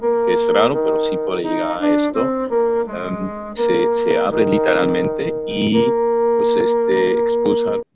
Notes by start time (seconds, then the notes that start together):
0.00 A#3
0.71 D#3
1.42 D#4
1.79 D4
2.13 C4
2.49 A#3
2.86 G#3
3.56 A#3
4.30 D#3
5.71 A#3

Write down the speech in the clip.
que es raro, pero sí puede llegar a esto. Um, se, se, abre literalmente y pues este expulsa,